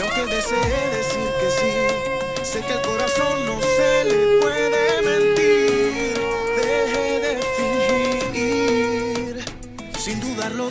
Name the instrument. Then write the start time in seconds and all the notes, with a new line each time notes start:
violin
0.00 D#5
0.10 F5
0.26 D#5
0.45 A#4
0.69 C5
2.61 C#5
3.58 C5
4.04 G#4
4.53 A#4
4.97 G#4
5.93 A#4
7.36 C5
8.32 A#4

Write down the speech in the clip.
aunque desee decir que sí, sé que el corazón no se le puede mentir, deje de fingir, sin dudarlo